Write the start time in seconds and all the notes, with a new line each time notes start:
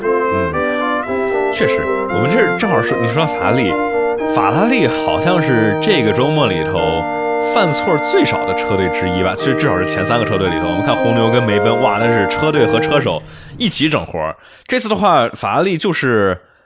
0.00 A3 C4 F4 C5
0.26 E4
0.52 B3 D4 G4 D5
0.80 F4
1.02 C4 E4 G4 E5
1.30 A#3 D4
1.56 A3 C4 C5
1.83 G3 A#4
2.08 F3 A4 F5
2.60 A#3 F4 D5
2.87 C4 D#5
3.11 D4 A#4 F5
3.40 C4 D#4
3.68 D4 F4
3.91 A#3 D4
4.17 D#4 G5
5.19 D#3
6.76 A#3 D4 F5
9.38 D#3 G4 D#5
10.44 D#4 G5
10.69 D4
10.93 C4 C5
11.22 A#3
11.44 G#3 F5
11.99 A#3 D4 A#4
12.53 D#3 A#3 G5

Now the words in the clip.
嗯，确实，我们这正好是你说法拉利，法拉利好像是这个周末里头。犯错最少的车队之一吧，其实至少是前三个车队里头。我们看红牛跟梅奔，哇，那是车队和车手一起整活这次的话，法拉利就是